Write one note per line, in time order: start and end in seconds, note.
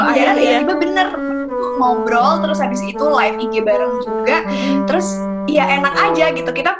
0.00 1.11 D4
1.11 1.47 C#4
1.47 1.82 B3
1.82 2.19 A3
2.19 2.93 G3
2.93 3.67 A3
3.68 4.04 B3
4.04 4.41 A3
4.43 5.54 G3
5.55 5.90 F#3
5.90 6.64 E3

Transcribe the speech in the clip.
Hmm, akhirnya iya, iya. tiba-tiba bener ngobrol terus habis itu live IG bareng juga Mm-mm. terus ya enak aja gitu. Kita